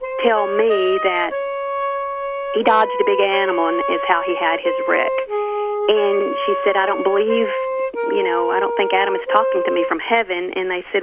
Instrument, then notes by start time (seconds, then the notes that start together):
saxophone
0.00 C5
0.32 C#5
0.68 D#5
1.28 C#5
2.62 B4
3.30 C#5
4.62 C5
5.26 G#4
5.93 C#5
7.26 C5
7.92 A#4
9.26 C5